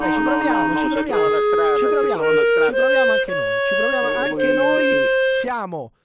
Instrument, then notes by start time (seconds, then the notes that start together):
clarinet
0.00 D#4
1.09 G#4
2.18 A#4
2.72 C5
3.27 C#5
4.36 C5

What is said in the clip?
no, ci no, proviamo, no, ci proviamo. strada, ci proviamo, ci proviamo anche noi. Ci proviamo Eh, anche voi- noi. il- Siamo